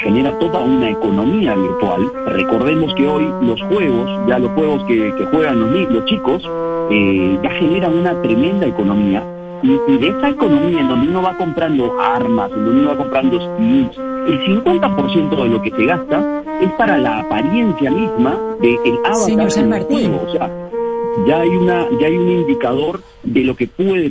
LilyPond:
\new Staff \with { instrumentName = "bassoon" } { \time 4/4 \tempo 4 = 84 a2 b4 c'4 | fis4 g2 c'4~ | c'4 e4 f2~ | f4. ais8 c'8 d'8 e'8 f'8~ |
f'8 b4 c'4 f4 c'8~ | c'8 g4. c'8 d'8 dis'8 d'8 | dis'4 a4 ais4 dis4 | f4 ais2. | }